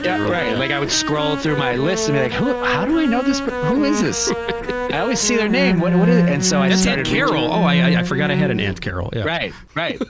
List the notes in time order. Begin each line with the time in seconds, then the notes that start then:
0.00 D#4
0.33 B3
0.56 E4
0.90 D#4
1.16 C#4
1.46 B3
1.76 A3
2.30 B3
2.92 C#4
3.49 B3
3.76 G#3
4.06 A#3
4.64 B3
4.91 A#3
5.20 G#3
5.49 F#3
5.78 F3
6.35 F#3
6.95 D#3
7.52 F3
8.07 F#3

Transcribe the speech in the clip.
yeah, generally, right. yeah. Like I would scroll through my list and be like, "Who? How do I know this? Who is this? I always see their name. What? What is?" And so I That's started Aunt reaching- Carol. Oh, I, I I forgot I had an Aunt Carol. Yeah. Right, right.